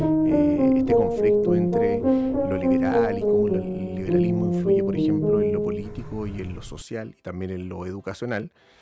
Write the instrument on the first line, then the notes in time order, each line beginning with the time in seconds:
tuba
0.00 D#4
0.30 D4
0.57 C4
0.88 A#3
1.16 G#3
1.45 F3
1.72 A#3
2.03 C4
2.33 C#4
2.62 C4
2.92 A#3
3.20 G#3
3.48 F#3
4.07 F3
4.65 G3
4.93 D#3
5.21 G#3